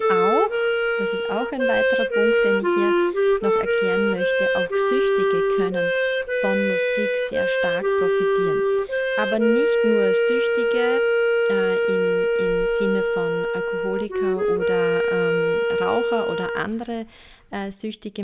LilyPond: \new Staff \with { instrumentName = "clarinet" } { \time 4/4 \tempo 4 = 115 a'4 ais'2 c''4 | ais'4 f'4 g'8 a'8 ais'4 | c''4 g'2 c''4 | b'2 c''4 g'4~ |
g'4 c''4 ais'2~ | ais'1~ | ais'2. fis'8 gis'8 | ais'1 | }